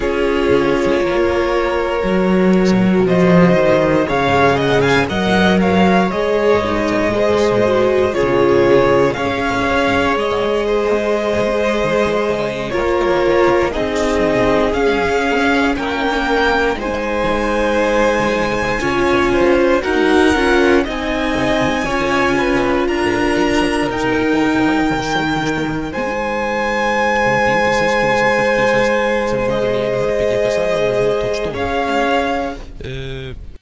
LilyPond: <<
  \new Staff \with { instrumentName = "violin" } { \time 4/4 \tempo 4 = 59 cis''2. dis''4 | f''8 fis''16 gis''16 fis''8 f''8 dis''2 | cis''4 f''4 dis''2~ | dis''8 cis''4 dis''4 f''4 g''8~ |
g''8 gis''2. fis''8~ | fis''8 gis''2 ais''4 g''8~ | g''4. gis''2~ gis''8~ | gis''4 dis''2 f''4 | }
  \new Staff \with { instrumentName = "violin" } { \time 4/4 gis'4 ais'2 c''4 | cis''8 dis''16 f''16 dis''8 cis''4. c''4 | gis'4 cis''4. c''4.~ | c''8 ais'4 gis'2 ais'8~ |
ais'8 c''2 cis''8 c''8 ais'8~ | ais'8 dis''4 cis''8 b'8 ais'4.~ | ais'4. c''2~ c''8~ | c''2. cis''4 | }
  \new Staff \with { instrumentName = "viola" } { \time 4/4 f'2 fis'2 | gis'4 ais'4 gis'8 dis'8 gis'8 fis'8 | f'4 gis'2.~ | gis'8 f'4 dis'4 cis'4.~ |
cis'8 dis'2 f'4 fis'8 | f'8 dis'4 f'2 dis'8~ | dis'1~ | dis'4 gis'2. | }
  \new Staff \with { instrumentName = "cello" } { \time 4/4 cis'4 ais4 fis4 f8 dis8 | cis4 fis4 gis2 | cis4 cis'4 gis2~ | gis8 ais4 c'4 cis'4 ais8~ |
ais8 gis2 cis'4 dis'8 | cis'8 c'4 cis'4 d'4 dis'8~ | dis'8 dis4 gis2~ gis8~ | gis2. cis'4 | }
>>